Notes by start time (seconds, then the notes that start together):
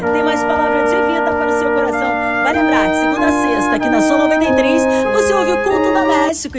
0.00 A#3 D4 A#4
1.92 F5
2.51 D#4 G5
3.15 D4 F4 G#5
3.79 D#4 G5
4.42 C4 C5 G#5
5.04 G#3 G#4
5.69 D#4 C#5 A#5
6.03 G4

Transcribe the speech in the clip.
Tem mais palavra de vida para o seu coração. Vai lembrar, de segunda a sexta, aqui na Sua 93, você ouve o culto doméstico